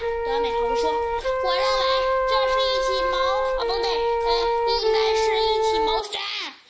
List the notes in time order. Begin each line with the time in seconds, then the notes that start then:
0.00 A#4
1.23 C5
3.59 A#4
4.81 A4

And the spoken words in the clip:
短尾猴说，我认为这是一起谋啊，不对，呃，应该是一起谋杀案。